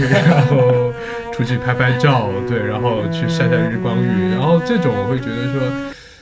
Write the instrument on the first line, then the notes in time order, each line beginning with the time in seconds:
cello
0.00 B3
0.75 A#3
1.48 B3
2.21 B2
3.00 E3
3.71 F#3
4.42 B3
5.19 C#4